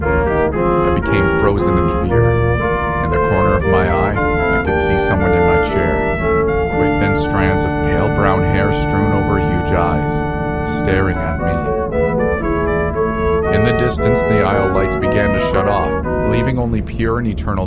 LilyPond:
<<
  \new Staff \with { instrumentName = "trumpet" } { \time 4/4 \tempo 4 = 116 f'8 g'8 gis'4 ais'4 gis'4 | d''2 c''4 d''8 e''8 | f''4 g''4 f''4 e''4~ | e''8 f''4. fis''2~ |
fis''1~ | fis''2. e''8 d''8 | cis''8 d''8 cis''4 dis''4 e''4 | fis''8 e''8 dis''4 cis''4 b'4 | }
  \new Staff \with { instrumentName = "horn" } { \time 4/4 cis'8 dis'8 f'4 g'4 f'4~ | f'4 ais'4 c''4 ais'4 | a'4 g'4 a'4 ais'4 | a'1~ |
a'1~ | a'2 d''8 cis''8 b'8 a'8 | gis'4 a'2 gis'4 | fis'4. b'4 ais'8 fis'4 | }
  \new Staff \with { instrumentName = "trombone" } { \time 4/4 ais4 c'4 cis'4 c'4 | ais4 f'2 ais4 | f'8 e'8 d'2. | cis'4 d'2.~ |
d'1~ | d'4. e'8 fis'4 b4 | e'2 fis'4 b4 | cis'4 dis'8. e'16 fis'8 cis'8 dis'4 | }
  \new Staff \with { instrumentName = "tuba" } { \time 4/4 ais4 f4 e4 f4 | ais,4 ais4 a4 g4 | d'8 c'8 ais4 a4 g4 | a4 d2.~ |
d1 | d'4. cis'8 b8 a8 gis8 fis8 | e4 a4 gis8 fis8 gis4 | ais4 b4 fis4 b4 | }
>>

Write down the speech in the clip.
I became frozen in fear. In the corner of my eye, I could see someone in my chair, with thin strands of pale brown hair strewn over huge eyes, staring at me. In the distance, the aisle lights began to shut off, leaving only pure and eternal